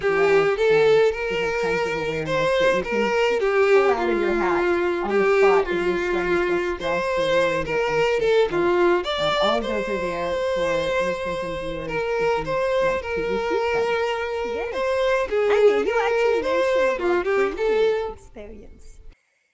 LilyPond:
\new Staff \with { instrumentName = "violin" } { \time 4/4 \tempo 4 = 106 g'4 a'4 ais'2 | c''4 ais'4 g'4 f'4~ | f'4 g'4 f'2 | c''4. ais'4 a'8 f'4 |
d''4 c''2.~ | c''4 ais'4 c''4 ais'4~ | ais'2 c''4 gis'4 | ais'4 c''4 f'8 g'8 a'4 | }